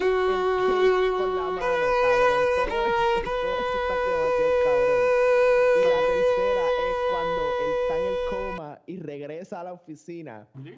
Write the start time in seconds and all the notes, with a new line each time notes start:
0.00 F#4
1.60 B4
2.69 A#4
3.25 B4